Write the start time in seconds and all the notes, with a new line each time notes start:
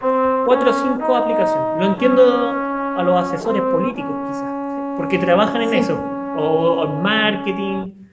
0.01 C4
0.51 C#4
0.99 D#4
1.97 C#4
3.46 C4
3.93 C#4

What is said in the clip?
cuatro o cinco aplicaciones. Lo entiendo a los asesores políticos quizás, porque trabajan en eso, o, en marketing,